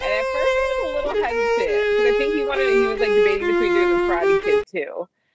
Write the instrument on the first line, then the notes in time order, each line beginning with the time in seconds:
violin
0.00 C5
1.06 A#4
1.13 G#4
1.28 A#4
1.67 G#4
2.54 G4
2.97 G#4
3.40 F4
4.20 G4
4.42 G#4